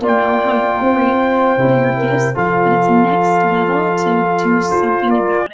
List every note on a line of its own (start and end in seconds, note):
0.00 0.78 A#3
0.00 1.57 F4
0.00 0.80 D5
0.06 2.37 G5
0.80 1.57 C4
0.80 1.96 C5
1.57 2.35 C3
1.57 2.34 E4
1.96 2.34 A#4
2.34 4.70 F3
2.34 5.46 F4
2.34 5.06 A4
2.34 4.70 F5
4.70 5.46 F4
4.70 5.09 C5
5.07 5.46 A#4
5.07 5.46 D5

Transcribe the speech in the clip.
to know how you operate, what are your gifts, but it's a next level to do something about